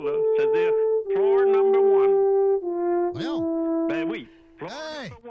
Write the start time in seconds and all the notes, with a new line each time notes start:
0.00 A4
1.05 G4
2.61 F4
3.14 E4